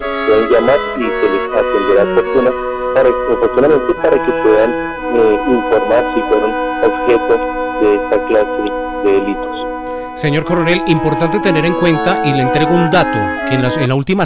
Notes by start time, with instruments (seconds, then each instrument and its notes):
0.00 bassoon C#4, clarinet G#4, oboe C#5, flute E5
0.49 bassoon G#3, oboe B4
0.97 bassoon A#3, clarinet F#4, oboe C#5
1.47 bassoon B3, oboe B4, flute D#5
1.97 bassoon F#3, oboe A#4, flute C#5
2.23 bassoon A#3, oboe C#5
2.46 bassoon B3, oboe B4, flute D#5
3.47 bassoon B2
3.94 bassoon E3, clarinet E4, flute G#5
4.94 bassoon B3, clarinet D#4, flute F#5
10.42 bassoon E4, clarinet E4, flute G#5
10.90 bassoon D#4
11.39 bassoon C#4, oboe C#5
11.65 bassoon B3
11.91 bassoon A3, flute F#5
12.39 bassoon B3, clarinet D#4, oboe B4
12.64 oboe A4
12.90 bassoon C4, oboe G#4, flute G#5
13.36 bassoon C#4, clarinet C#4, flute E5
13.63 bassoon B3, clarinet D#4, flute D#5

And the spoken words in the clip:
pueden llamar y se les atenderá oportuna para, oportunamente para que puedan eh, informar si fueron objeto de esta clase de delitos. Señor coronel, importante tener en cuenta y le entrego un dato, que en, la última